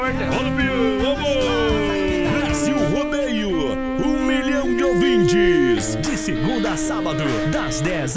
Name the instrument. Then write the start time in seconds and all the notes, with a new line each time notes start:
viola
0.00 C4
1.17 D4
3.50 C4
4.63 F4
5.79 D#4